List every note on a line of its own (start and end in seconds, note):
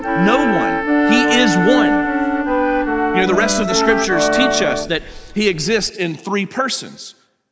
0.00 0.84 C#4
0.00 0.83 E4
0.00 2.43 A4
0.00 0.84 G5
0.83 3.66 D4
0.83 1.22 D4
0.83 2.44 F#5
1.22 1.62 D3
1.64 2.05 D4
2.05 2.45 C#4
2.44 2.85 B3
2.44 2.84 B4
2.44 2.85 G5
2.84 3.25 A3
2.84 3.24 F#4
2.84 3.29 F#5
3.24 3.66 G3
3.24 3.65 B4
3.24 4.08 E5
3.67 4.08 A3
3.67 4.08 C#4
3.67 3.87 A4
3.88 4.06 G4
4.06 4.89 D3
4.06 4.90 A3
4.06 4.87 F#4
4.06 4.89 D5